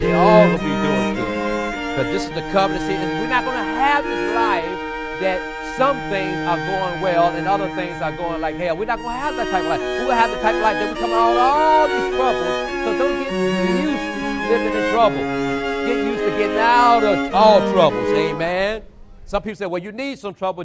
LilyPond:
<<
  \new Staff \with { instrumentName = "violin" } { \time 4/4 \tempo 4 = 104 c''4 dis''4 f''2 | g''2. gis''4 | g''1~ | g''2.~ g''8 ais''8~ |
ais''4 gis''8 ais''8 gis''4 ais''8 gis''8 | fis''4 gis''2 ais''4 | gis''4. fis''8 f''2 | dis''4 f''4 dis''8. cis''16 b'4 | }
  \new Staff \with { instrumentName = "violin" } { \time 4/4 gis'4 ais'4 c''4 ais'4~ | ais'1~ | ais'1~ | ais'1 |
dis''2. d''4 | ais'4 dis''4 cis''2~ | cis''4 c''4 gis'2~ | gis'2 ais'4 gis'4 | }
  \new Staff \with { instrumentName = "viola" } { \time 4/4 f'4 dis'2 d'4 | dis'2. f'4 | dis'1~ | dis'1 |
fis'2 f'8 dis'8 f'4 | fis'2 f'4 fis'8 f'8 | dis'8 cis'8 dis'4 cis'2 | dis'4 cis'4 ais4 dis'4 | }
  \new Staff \with { instrumentName = "cello" } { \time 4/4 f4 g4 gis4 ais4 | dis2 dis'4 d'4 | dis'2 dis2~ | dis1 |
dis'4 b2 ais4 | dis'8 cis'8 b4 cis'4 fis4 | gis2 cis4 cis'4 | c'4 cis'4 g4 gis4 | }
>>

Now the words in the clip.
They all going to be doing good. Because this is the covenant. See, we're not going to have this life that some things are going well and other things are going like hell. We're not going to have that type of life. We're going to have the type of life that we come out of all these troubles. So don't get used to living in troubles. Get used to getting out of all troubles. Amen. Some people say, well, you need some trouble.